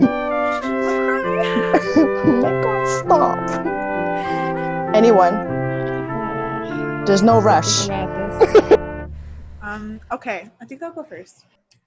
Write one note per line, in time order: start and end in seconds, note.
0.00 0.62 B3
0.00 0.61 D4
0.00 0.61 D5
0.00 0.30 G5
0.30 0.61 F5
0.61 1.22 C4
0.61 1.22 G4
0.61 1.82 C5
0.61 1.22 E5
1.22 1.81 F3
1.22 1.83 A4
1.22 2.44 D5
1.81 2.42 G3
1.81 3.02 G4
1.81 2.42 B4
2.42 3.03 C3
2.42 3.03 C5
2.42 3.05 E5
3.02 3.64 F3
3.02 3.64 C4
3.02 3.32 F4
3.02 3.64 A4
3.36 3.66 E4
3.64 3.95 G3
3.64 4.24 D4
3.64 5.15 G4
3.64 4.23 B4
3.95 4.25 F3
4.23 4.85 E3
4.23 6.06 C4
4.23 4.53 C5
4.55 4.85 B4
4.86 5.47 F3
4.86 5.46 A4
5.17 5.44 F4
5.44 6.07 C3
5.44 6.96 E4
5.44 6.07 G4
6.07 6.67 C#3
6.07 7.72 A3
6.07 6.68 A4
6.67 7.27 D3
6.67 7.27 F4
6.99 7.57 D4
7.27 7.90 A2
7.27 7.87 E4
7.57 7.87 C#4
7.72 7.88 G3
7.89 9.11 D2
7.89 9.12 F3
7.89 9.11 A3
7.89 9.10 D4